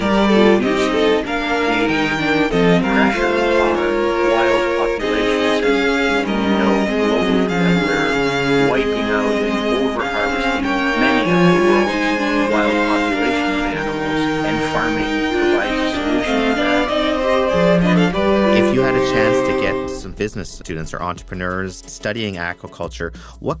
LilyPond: <<
  \new Staff \with { instrumentName = "violin" } { \time 4/4 \tempo 4 = 96 d''4 dis''4 f''4 g''4 | dis''8 f''4. cis''2 | dis''4 f''4 dis''2 | f''2 dis''2 |
f''4 g''4 gis''2 | f''2 g''2~ | g''2 f''4 dis''4 | d''8 dis''16 f''16 d''4 c''2 | }
  \new Staff \with { instrumentName = "violin" } { \time 4/4 ais'8 a'8 g'8 a'8 ais'2 | a'8 ais'8 c''4 ais'2 | gis'2 ais'4 gis'4~ | gis'1~ |
gis'4 cis''2 c''4~ | c''4 ais'2.~ | ais'4 dis''4. d''4 c''8~ | c''8 b'16 a'16 b'4 g'2 | }
  \new Staff \with { instrumentName = "viola" } { \time 4/4 g'8 f'8 dis'4 d'4 dis'8 d'8 | c'4 f'2. | dis'4 cis'2 c'4 | cis'2 c'2 |
cis'4. dis'8 f'4 dis'8 d'8 | dis'4 d'4 dis'2~ | dis'8 f'8 dis'8 d'8 c'8 d'8 dis'8 g'8 | gis'8 d'8 g'8 f'8 dis'2 | }
  \new Staff \with { instrumentName = "cello" } { \time 4/4 g4 c'4 ais4 dis4 | f8 g8 a4 ais2 | c'4 cis'4 g4 gis8 fis8 | f8 dis8 cis4 gis2 |
cis'8 c'8 ais4 f8 g8 gis4~ | gis4 ais4 dis2 | dis'8 d'8 c'8 ais8 a8 b8 c'4 | f4 g4 c2 | }
>>